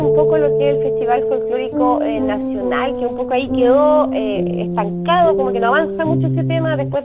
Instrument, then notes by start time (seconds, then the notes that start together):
tuba
0.00 A3
1.72 D4
2.16 C4
2.59 B3
3.49 C4
4.34 F3
5.23 G3
6.05 C3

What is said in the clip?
un poco lo que es el Festival Folclórico eh, Nacional, que un poco ahí quedó eh, estancado, como que no avanza mucho ese tema después